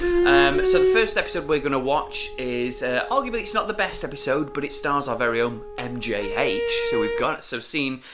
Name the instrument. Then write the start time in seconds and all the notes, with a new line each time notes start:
viola
0.00 F4
0.51 F#4
1.03 G#4
6.20 A#4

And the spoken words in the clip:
Um, so the first episode we're going to watch is uh, arguably it's not the best episode, but it stars our very own MJH. So we've got so seen.